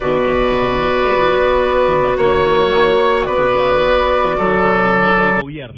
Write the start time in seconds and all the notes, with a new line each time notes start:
0.00 B2 F#4 B4 D5
1.08 B3
2.17 A#3 C#5
3.24 B3 B4 D5
4.37 F#3 A4